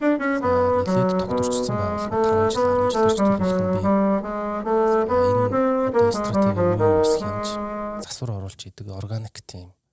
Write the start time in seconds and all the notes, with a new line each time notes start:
0.00 D4
0.19 C#4
0.41 B3
0.86 F#3
1.26 B2
1.67 G#3
2.10 A3
2.54 B3
2.93 A3
3.17 G3
3.38 F#3
3.82 G3
4.22 G#3
4.64 A3
5.07 B3
5.50 C4
5.93 A#3
6.12 G#3
6.32 G3
6.55 F3
6.77 D#3
7.19 G#3